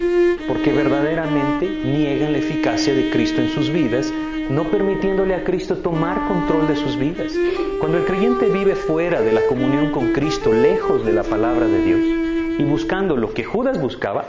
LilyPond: \new Staff \with { instrumentName = "viola" } { \time 4/4 \tempo 4 = 147 f'4 dis'2 d'4 | dis'1~ | dis'1~ | dis'2~ dis'8 d'4.~ |
d'4. dis'8 f'8 g'4.~ | g'2~ g'8 a'4 d'8~ | d'8 e'8 g'8 a'4 g'8 f'8 e'8~ | e'1 | }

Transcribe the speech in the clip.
porque verdaderamente niegan la eficacia de Cristo en sus vidas, no permitiéndole a Cristo tomar control de sus vidas. Cuando el creyente vive fuera de la comunión con Cristo, lejos de la palabra de Dios, y buscando lo que Judas buscaba,